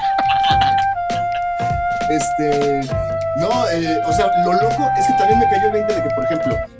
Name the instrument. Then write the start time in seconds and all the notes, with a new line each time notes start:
flute
0.00 G5
0.94 F5
2.85 E5
3.83 F5
4.76 G5
5.71 E5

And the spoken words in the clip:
este, no, eh, o sea, lo loco es que también me cayó el 20 de que, por ejemplo,